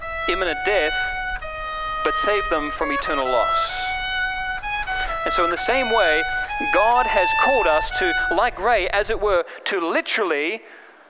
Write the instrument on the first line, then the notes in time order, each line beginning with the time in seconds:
oboe
0.00 E5
0.46 F#5
1.41 D#5
2.79 C#5
3.04 D#5
3.24 E5
3.68 F#5
4.62 G#5
4.85 F#5
5.07 E5
5.55 F#5
6.48 G#5
6.94 A5
7.90 F#5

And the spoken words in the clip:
imminent death, but save them from eternal loss. And so, in the same way, God has called us to, like Ray, as it were, to literally